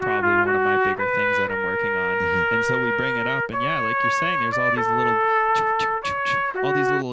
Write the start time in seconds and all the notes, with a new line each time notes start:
0.00 F#4
0.22 F4
0.46 F#4
0.98 B4
1.49 A#4
3.52 C#5
4.51 D5
4.77 A4
6.02 C#5
6.54 F#4